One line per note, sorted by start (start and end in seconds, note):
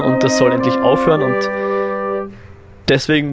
0.00 1.14 C4
0.00 0.59 D#4
0.00 1.13 C5
0.00 0.56 D#5
0.59 1.16 F4
0.59 2.25 D5
1.14 2.25 G3
1.14 2.29 G4
1.14 2.27 B4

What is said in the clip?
und das soll endlich aufhören und deswegen